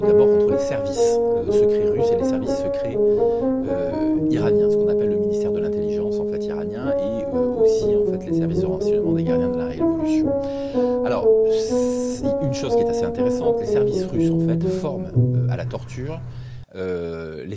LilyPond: \new Staff \with { instrumentName = "tuba" } { \time 4/4 \tempo 4 = 123 gis4 cis'4 ais4 gis4 | ais8 c'8 cis'4 gis8 ais8 c'8 cis'8 | dis'8 dis8 gis2.~ | gis2 cis'4 b8 a8 |
gis8 fis8 e8 fis8 gis8 e8 b4 | e'8 dis'8 cis'4 b4 a4 | b4 cis'4 ais4 b8 ais8 | gis8 fis8 e4 fis4 b,4 | }